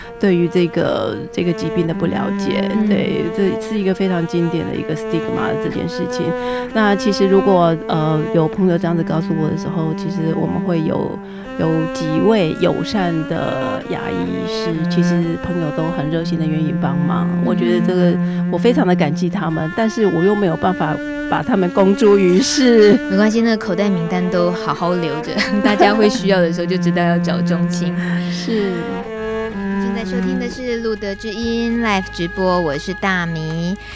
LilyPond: \new Staff \with { instrumentName = "cello" } { \time 4/4 \tempo 4 = 63 ais4. a8 g4 a4 | ais4 a4 b4 c'4 | a4 g2. | c'4 cis'4 c'8 ais8 a8 f8 |
c'4 f2.~ | f8 f'4 d'4 cis'4 d'8~ | d'8 a4. ais8 c'4 f8~ | f2 ais8 a8 g8 fis8 | }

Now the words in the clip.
对于这个这个疾病的不了解。对，这是一个非常经典的一个 stigma 的这件事情。那其实如果呃有朋友这样子告诉我的时候，其实我们会有有几位友善的牙医师，其实朋友都很热心的愿意帮忙。我觉得这个我非常的感激他们，但是我又没有办法。把他们公诸于世， 没关系，那个口袋名单都好好留着， 大家会需要的时候就知道要找中情。是，你正在收听的是路德之音 Live 直播，我是大米。